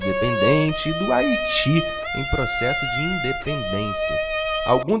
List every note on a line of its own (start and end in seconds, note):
0.01 0.68 C#5
0.68 2.05 D#5
2.05 3.43 F5
3.46 4.83 D#5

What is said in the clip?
dependente e do Haiti em processo de independência. Alguns